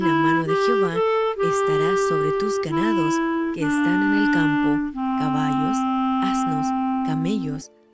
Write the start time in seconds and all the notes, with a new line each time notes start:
0.00 E4
0.45 G4
0.92 A4
1.36 G4
2.67 E4
3.58 D4
4.92 C4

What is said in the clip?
la mano de Jehová estará sobre tus ganados que están en el campo, caballos, asnos, camellos,